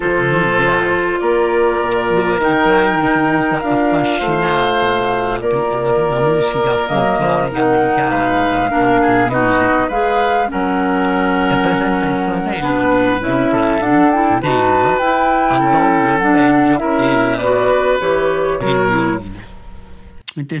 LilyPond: <<
  \new Staff \with { instrumentName = "flute" } { \time 4/4 \tempo 4 = 100 c''2 d''2 | g''2 f''2~ | f''4 d''2~ d''8 dis''8~ | dis''8 fis''4 f''2 dis''8~ |
dis''8 f''4 fis''2~ fis''8~ | fis''2 e''4 fis''8 g''8 | a''4 g''2 fis''4 | e''4 d''4 cis''2 | }
  \new Staff \with { instrumentName = "oboe" } { \time 4/4 a'2 ais'2~ | ais'2. c''4~ | c''4 ais'2.~ | ais'4. b'4 ais'8 gis'8 fis'8~ |
fis'8 b'4 ais'2~ ais'8~ | ais'4 b'4. a'4. | b'2 a'2 | ais'4 b'2 ais'4 | }
  \new Staff \with { instrumentName = "clarinet" } { \time 4/4 f'1 | dis'2 f'2~ | f'2.~ f'8 ais8~ | ais8 dis'2 d'4 dis'8~ |
dis'8 gis'4 cis'2~ cis'8~ | cis'4 d'4 e'4 d'8 e'8 | fis'4 e'2 d'4 | e'4 fis'4 g'4 fis'8 e'8 | }
  \new Staff \with { instrumentName = "bassoon" } { \time 4/4 f2 ais4 ais,4 | dis4 dis'4 d'4 a4~ | a4 ais2~ ais8 fis8 | f8 dis4 gis4 ais4 b8~ |
b8 gis4 fis2~ fis8~ | fis4 b4 cis'4 d'4 | dis'4 e'4 cis'4 d'4 | cis'4 b4 e4 fis4 | }
>>